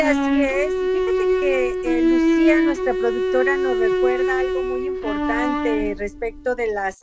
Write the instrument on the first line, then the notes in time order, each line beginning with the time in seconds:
viola
0.00 C#4
0.50 F#4
1.85 E4
2.75 F#4
5.03 D4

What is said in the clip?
así es. Y fíjate que eh, Lucía, nuestra productora, nos recuerda algo muy importante respecto de las